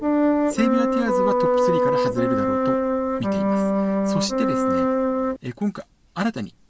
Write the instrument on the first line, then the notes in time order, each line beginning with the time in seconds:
bassoon
0.00 D4
0.55 C4
1.05 B3
2.14 C4
3.22 G3
4.28 C4